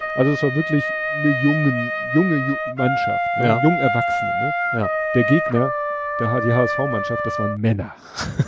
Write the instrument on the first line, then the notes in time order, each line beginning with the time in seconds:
trumpet
0.00 D#5
2.77 F5
4.82 D#5
5.53 D5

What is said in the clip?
Also es war wirklich eine jungen, junge Ju Mannschaft, ne? Ja. jung Erwachsene. Ne? Ja. Der Gegner, der hat die HSV-Mannschaft, das waren Männer.